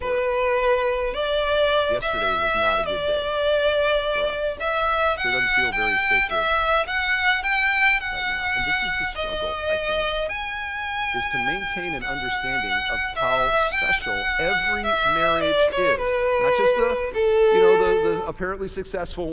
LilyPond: \new Staff \with { instrumentName = "violin" } { \time 4/4 \tempo 4 = 105 b'2 d''4. e''8~ | e''4 d''2. | e''4 fis''4 g''4 e''4 | fis''4 g''4 fis''2 |
dis''2 gis''2~ | gis''4 fis''2 e''4 | g''8 fis''4. e''4 d''8 cis''8 | b'2 a'2 | }